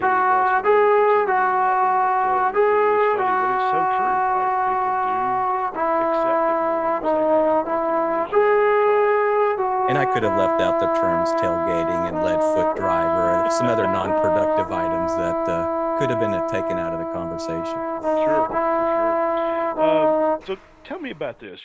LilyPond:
\new Staff \with { instrumentName = "trombone" } { \time 4/4 \tempo 4 = 94 fis'4 gis'4 fis'2 | gis'4 fis'2.~ | fis'4 e'2 dis'4 | e'4 gis'2 fis'4 |
e'2. dis'4 | e'2 dis'4 e'4~ | e'1~ | e'16 dis'8. e'2 dis'4 | }